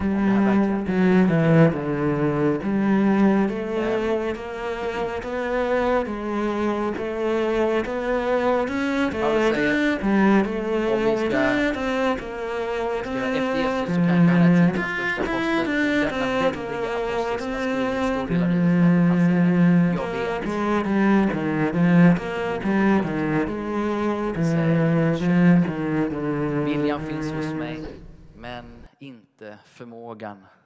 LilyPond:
\new Staff \with { instrumentName = "cello" } { \time 4/4 \tempo 4 = 69 g4 fis8 e8 d4 g4 | a4 ais4 b4 gis4 | a4 b4 cis'8 a8 d'8 g8 | a4 d'8 c'8 ais4 c'4 |
f4 f'8 e'8 d'8 c'8 ais4 | c'4 f2 ais8 gis8 | g8 dis8 f8 ais8 g8 dis8 gis4 | e4 f8 dis8 d4 dis4 | }